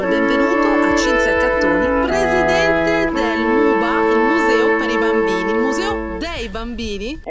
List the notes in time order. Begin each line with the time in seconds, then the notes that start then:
0.00 C#4 E4 A4 C#5
0.52 D4
1.03 E4 B4
1.56 D4
1.82 C#4
2.06 E3 B3 G#4 E5
2.62 E4
3.11 A3 A4 C#5